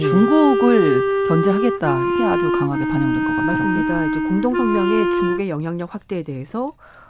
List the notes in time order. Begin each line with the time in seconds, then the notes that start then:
0.00 G4
1.83 F4
2.69 D#4
4.50 F4